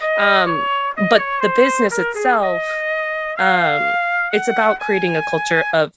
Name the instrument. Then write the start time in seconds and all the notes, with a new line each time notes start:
trumpet
0.00 D#5
0.45 C#5
0.96 D#5
1.18 C#5
1.40 C5
1.90 A#4
2.14 G#4
2.42 D#5
3.36 F5
4.30 F#5
4.79 G#5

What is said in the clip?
Um, but the business itself, um, it's about creating a culture of